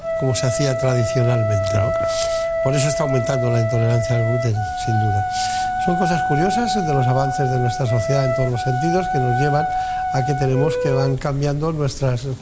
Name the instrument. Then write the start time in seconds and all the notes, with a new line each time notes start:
flute
0.00 E5
4.52 F#5
7.83 E5
8.51 F#5
10.50 B4